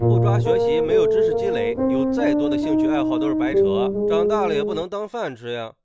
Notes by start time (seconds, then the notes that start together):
0.00 A#2
0.44 A#3
0.88 A3
1.31 A#3
1.77 C4
2.18 D4
2.62 D#4
3.52 G3
3.93 G#3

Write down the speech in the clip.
不抓学习，没有知识积累，有再多的兴趣爱好都是白扯。长大了也不能当饭吃呀！